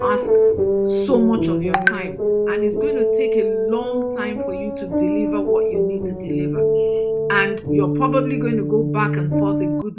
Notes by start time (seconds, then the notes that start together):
0.00 B3
0.26 A3
0.57 G3
1.08 F#3
1.37 E3
1.62 F#3
2.18 G#3
2.75 A3
3.81 B3
4.35 C#4
4.91 D4
5.45 A3
5.73 G3
6.00 F#3
6.27 D3
6.53 A3
7.66 D3
9.31 D4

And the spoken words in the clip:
ask so much of your time and it's going to take a long time for you to deliver what you need to deliver. And you're probably going to go back and forth a good